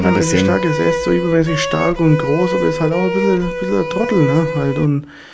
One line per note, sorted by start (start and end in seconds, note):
0.00 0.20 A#4
0.20 1.41 B4
1.45 1.94 C#5
1.95 2.90 B4
2.90 3.39 A#4
3.40 4.85 B4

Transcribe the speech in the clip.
ne? Die sehen- stark ist. Er ist so übermäßig stark und groß, aber ist halt auch ein bisschen, ein bisschen ein Trottel, ne? Halt. Und